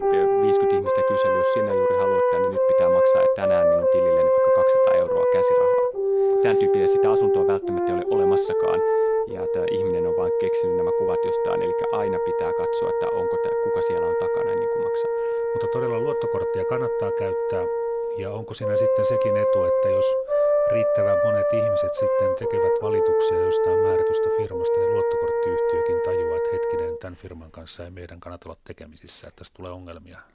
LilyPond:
\new Staff \with { instrumentName = "horn" } { \time 4/4 \tempo 4 = 71 g'4 c''4 b'4 c''4 | d''8 c''4. b'4 g'4~ | g'4 f'8 g'8 a'4 ais'4~ | ais'1~ |
ais'1~ | ais'2 c''2 | d''2 c''8 ais'8 a'4~ | a'4 ais'2. | }